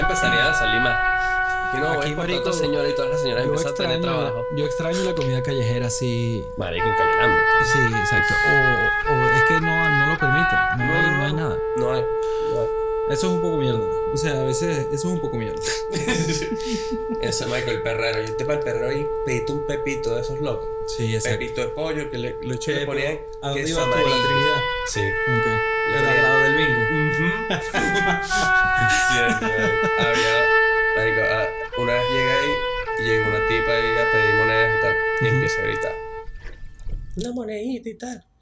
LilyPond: \new Staff \with { instrumentName = "oboe" } { \time 4/4 \tempo 4 = 53 fis'2 b'2~ | b'2 a'4 gis'4 | a'8 gis'8 fis'8 gis'8 a'2~ | a'1~ |
a'1~ | a'4 b'4 a'2~ | a'8 g'8 fis'4 a'2 | b'4 a'2. | }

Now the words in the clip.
empezarían a salir más. Y no, Aquí, marico, señora y todas las señoras Yo empiezan a tener extraño, la, trabajo. yo extraño la comida callejera, sí. Marico, en calle el hambre. pues. Sí, exacto. O, o es que no, no lo permiten, no, hay, no hay nada. No hay, no hay. Eso es un poco mierda. O sea, a veces eso es un poco mierda. Eso es Michael Perrero. Yo te para el Perrero y pediste un pepito de esos locos. Sí, Pepito de pollo que le, lo le ponían ¿A dónde ibas tú? ¿A la. Trinidad? Sí. Ok. Le al lado del bingo. Marico. Había, marico, ah, una vez llega ahí y llega una tipa ahí a pedir monedas y tal. Y Ujú. empieza a gritar. Una monedita y tal.